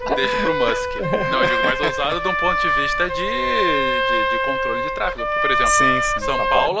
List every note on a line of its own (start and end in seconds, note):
0.00 1.02 B4
1.02 2.05 C5
2.08 3.08 D5
3.08 5.15 C5
5.17 6.20 D5
6.20 6.69 C5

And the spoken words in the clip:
deixa pro Musk. Não, eu digo mais ousado de um ponto de vista de, de, de controle de tráfego. Por exemplo, Sim, sim. São, São Paulo Paulo.